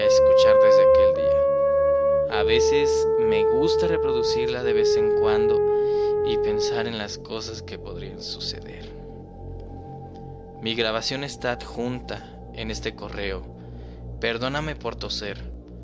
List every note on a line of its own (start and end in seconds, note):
0.00 1.14 C5
1.14 2.29 C#5
2.30 4.60 A4
4.60 6.91 G#4
6.91 15.54 A4